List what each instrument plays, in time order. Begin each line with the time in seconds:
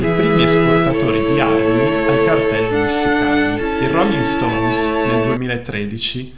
0.00 cello E3, viola E4, violin G#4 E5
0.87 cello A3, violin A4 C#5
2.69 viola D4, cello D4, violin F#5
3.57 cello C#4, viola E4, violin A5
4.49 cello A3, violin C#5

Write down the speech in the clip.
i primi esportatori di armi ai cartelli messicani. Il Rolling Stones nel 2013